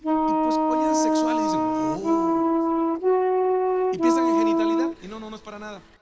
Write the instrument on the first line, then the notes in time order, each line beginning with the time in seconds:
saxophone
0.00 D#4
1.99 E4
2.99 F#4
3.96 E4